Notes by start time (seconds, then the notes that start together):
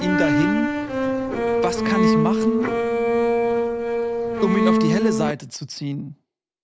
0.00 D4
0.88 C4
1.34 A#3
1.76 A3
2.66 A#3
4.38 A3